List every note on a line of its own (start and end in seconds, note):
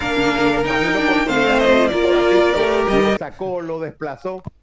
0.00 0.64 A#3
0.00 0.64 D4
0.00 1.26 A#4
0.00 0.64 F5
0.64 0.96 D#4
0.64 1.27 D#4
0.64 1.28 G5
0.97 1.26 D4
1.26 1.91 A3
1.26 1.90 C4
1.26 1.89 C5
1.26 1.59 F5
1.59 1.87 D#5
1.87 2.54 A#3
1.87 2.53 F4
1.87 3.17 A#4
1.87 2.83 D5
2.53 2.86 A3
2.53 3.17 G4
2.87 3.17 G3
2.87 3.17 D#5